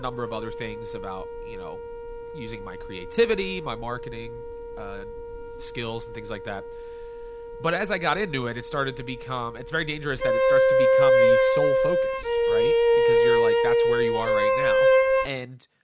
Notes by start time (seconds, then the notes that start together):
0.00 A#4
10.19 C5
12.22 A#4
14.25 C5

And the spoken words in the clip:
number of other things about you know using my creativity, my marketing uh, skills, and things like that. But as I got into it, it started to become, it's very dangerous that it starts to become the sole focus, right? Because you're like, that's where you are right now. And